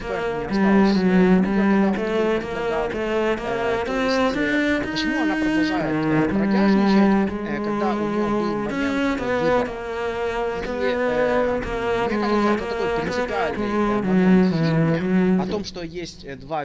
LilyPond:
\new Staff \with { instrumentName = "cello" } { \time 4/4 \tempo 4 = 124 ais4 g4 fis4 g4 | a4 ais4 a4 ais4 | c'4 d'4 dis'2 | dis4 g2 gis4~ |
gis2 cis'4 b4 | ais2 b2 | ais4 gis4 ais4 b8 ais8 | gis4 fis4 e4 fis4 | }